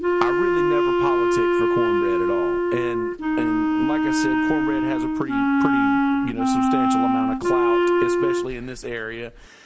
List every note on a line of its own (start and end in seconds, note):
0.00 3.16 F4
3.19 5.26 D#4
5.26 6.31 C#4
6.35 7.41 C4
7.41 8.46 F4